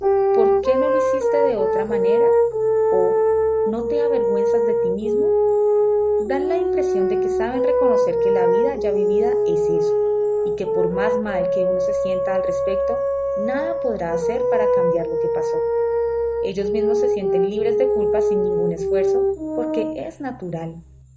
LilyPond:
\new Staff \with { instrumentName = "horn" } { \time 4/4 \tempo 4 = 96 g'4 c''4 ais'8 a'8 ais'4 | a'2 ais'2 | gis'2 fis'2 | b'4 ais'4 gis'2~ |
gis'4 a'8 b'8 cis''2~ | cis''2~ cis''8 b'16 ais'16 b'4 | ais'2~ ais'8 gis'4 g'8 | gis'2 g'4 dis'4 | }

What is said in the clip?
¿por qué no lo hiciste de otra manera? o ¿no te avergüenzas de ti mismo? Dan la impresión de que saben reconocer que la vida ya vivida es eso y que por más mal que uno se sienta al respecto, nada podrá hacer para cambiar lo que pasó. Ellos mismos se sienten libres de culpa sin ningún esfuerzo porque es natural.